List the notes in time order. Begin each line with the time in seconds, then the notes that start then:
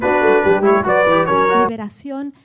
0.00 B3 D4 F#4 B4
0.20 A3
0.43 G3 G4
0.62 E4 C#5
0.83 F#3 F#4 B4 D5
1.05 E3 G4
1.25 F#3 C#4 A#4 C#5
1.48 F#4